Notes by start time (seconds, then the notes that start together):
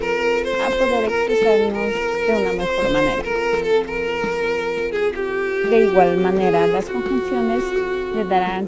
0.01 A#4
0.44 C5
1.07 A#4
1.28 A4
1.74 A#4
2.58 C5
3.23 A#4
3.62 A4
3.87 A#4
4.91 G#4
5.15 G4
6.39 G#4
6.87 F#4